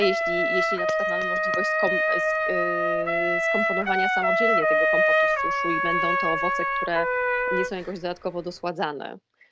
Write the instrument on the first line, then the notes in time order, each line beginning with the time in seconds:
trumpet
0.00 E5
0.77 D#5
3.06 E5
3.85 F#5
4.23 E5
4.61 D#5
5.36 C#5
6.94 B4